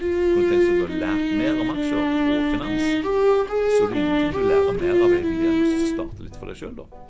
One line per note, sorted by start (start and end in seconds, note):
0.00 0.87 F4
0.88 1.74 D#4
1.74 2.60 D4
2.63 3.03 D#4
3.03 3.47 G4
3.48 3.92 G#4
3.92 4.32 D4
4.32 4.75 G4
4.80 5.22 F4
5.22 6.09 E4